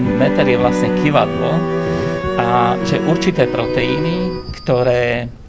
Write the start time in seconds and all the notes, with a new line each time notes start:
0.00 G3 B3 D4 B4
0.56 F#3
1.09 E3 G4 C#5
2.22 F#3 A#3 F#4
2.79 E4
3.32 B2 F#3 D#4 B4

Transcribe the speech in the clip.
meter je vlastne kivadlo, uh-huh. a že určité proteíny, ktoré